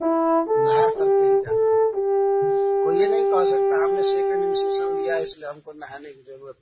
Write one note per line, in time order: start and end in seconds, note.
0.00 0.47 E4
0.47 0.95 A4
0.96 1.44 G4
1.47 1.93 A4
1.93 5.32 G4